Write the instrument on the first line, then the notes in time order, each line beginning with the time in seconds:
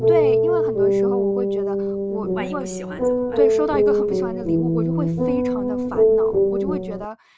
tuba
0.00 A3
0.74 G3
2.24 F#3
2.99 B3
3.33 A3
3.72 G#3
4.09 F#3
4.44 E3
5.18 B3
5.95 A3
6.32 G3
6.66 F#3